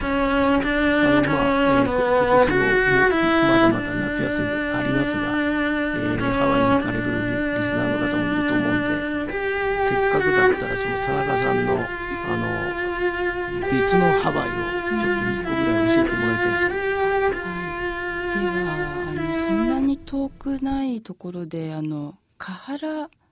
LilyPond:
\new Staff \with { instrumentName = "cello" } { \time 4/4 \tempo 4 = 97 cis'4 d'4 cis'4 b4 | fis'4 e'4 d'2~ | d'2 cis'4 d'4~ | d'2. g'4~ |
g'8 fis'8 g'2 f'4~ | f'2 g'4 f'4~ | f'4 e'4 f'4 g'4 | f'2. e'4 | }